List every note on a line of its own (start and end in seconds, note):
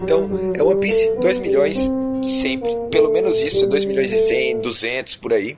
0.00 0.27 G3
0.30 0.59 F#3
0.60 0.88 G3
0.88 1.16 A3
1.16 1.44 B3
1.44 1.73 G3
1.74 2.61 C4
2.61 2.90 A#3
2.92 3.50 A3
3.52 4.09 G3
4.09 4.66 A3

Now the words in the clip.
Então, é One Piece 2 milhões, sempre. Pelo menos isso, é 2 milhões e 100, 200 por aí.